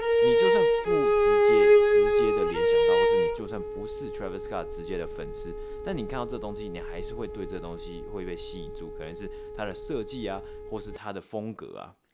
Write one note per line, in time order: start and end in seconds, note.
0.00 0.84 A#4
0.84 2.53 G#4
2.53 3.36 A#4
3.36 10.96 G#4